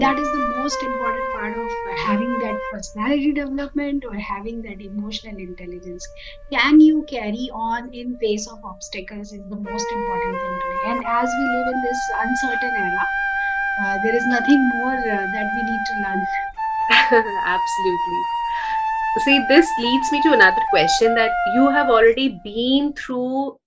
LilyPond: \new Staff \with { instrumentName = "flute" } { \time 4/4 \tempo 4 = 87 d''4 c''4 ais'4 c''4 | d''1~ | d''1~ | d''2 ais'4 c''4 |
f''4 g''2.~ | g''1 | a''4 ais''2 a''4 | g''8 a''16 ais''16 a''4 g''8 f''4. | }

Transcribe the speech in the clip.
that is the most important part of having that personality development or having that emotional intelligence. Can you carry on in face of obstacles is the most important thing today. And as we live in this uncertain era uh, there is nothing more uh, that we need to learn. Absolutely. See this leads me to another question that you have already been through